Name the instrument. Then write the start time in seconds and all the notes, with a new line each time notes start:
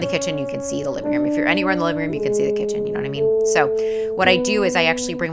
tuba
0.00 C#4
1.03 D4
2.10 G#3
3.15 A3
4.23 B3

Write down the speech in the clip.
the kitchen, you can see the living room. If you're anywhere in the living room, you can see the kitchen. You know what I mean? So, what I do is I actually bring